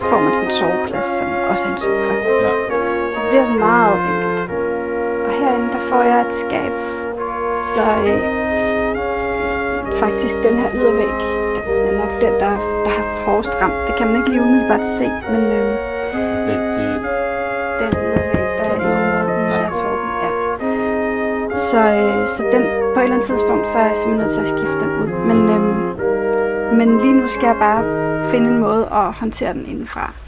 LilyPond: <<
  \new Staff \with { instrumentName = "trumpet" } { \time 4/4 \tempo 4 = 67 dis''4 f''4 dis''4 cis''4 | c''4 ais'2. | cis''4 dis''4 f''4 dis''4~ | dis''2 c''4 f''4 |
gis''8 fis''16 gis''16 fis''2 f''4 | dis''4 f''8 dis''8 cis''4 dis''4 | f''4 dis''8 cis''8 c''4 ais'4 | gis'4 ais'4 c''4 ais'4 | }
  \new Staff \with { instrumentName = "horn" } { \time 4/4 gis'8 fis'8 f'4 ais'8 c''8 f'8 ais'8~ | ais'8 a'8 f'2. | ais'4. gis'4. ais'4 | gis'4 ais'4 gis'2~ |
gis'4 cis''4 dis''4 cis''4 | c''2 ais'4 gis'4~ | gis'4 ais'4 gis'4 g'4 | f'4 dis'4. gis'4 g'8 | }
  \new Staff \with { instrumentName = "trombone" } { \time 4/4 f'8 dis'8 cis'4. c'8 cis'8 dis'8 | f'4 cis'2. | f'4 dis'4 cis'2 | c'4 ais4 dis'4 cis'4 |
dis'4 ais'4 gis'2~ | gis'4 a'4 f'4 dis'4 | cis'8 c'8 ais4 dis'4. cis'8 | c'4 ais4 c'8 cis'8 dis'4 | }
  \new Staff \with { instrumentName = "tuba" } { \time 4/4 c'4 cis'4 g8 a8 ais4 | f4 ais2.~ | ais4 c'4 cis'4 g4 | gis4 g4 gis4 cis'4 |
c'4 ais4 c'4 cis'4 | gis8 fis8 f4 ais4 c'4 | cis'4 g4 gis4 dis4 | f4 g4 gis4 dis4 | }
>>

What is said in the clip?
får man sådan en soveplads, som også er en sofa. Ja. Så det bliver sådan meget enkelt. Og herinde, der får jeg et skab. Så øh, faktisk den her ydervæg er nok den, der, der har hårdest ramt. Det kan man ikke lige umiddelbart se, men øh, Altså det, det, den ydervæg, der er ind imod Nina Ja. og Torben. Ja. Så, øh, så den, på et eller andet tidspunkt, så er jeg simpelthen nødt til at skifte den ud. Men, øhm, men lige nu skal jeg bare finde en måde at håndtere den indenfra.